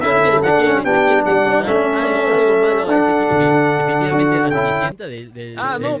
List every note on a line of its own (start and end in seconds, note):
0.00 0.44 C#4
0.00 0.43 E4
0.00 0.83 A4
0.00 0.41 E5
0.42 0.84 D4
0.42 0.65 D4
0.42 0.83 F#5
0.65 0.85 C#4
0.84 1.25 B3
0.84 1.65 D4
0.84 1.24 G4
0.84 1.24 G5
1.25 1.66 G3
1.25 1.64 D5
1.25 1.65 F#5
1.64 2.86 A3
1.64 2.88 C#4
1.64 4.91 A4
1.64 2.88 E5
2.86 3.27 D4
2.86 4.10 D4
2.86 4.49 F#5
3.31 4.11 D3
4.10 4.52 D4
4.10 4.51 F#4
4.49 4.92 C#4
4.49 4.92 E4
4.49 4.90 G5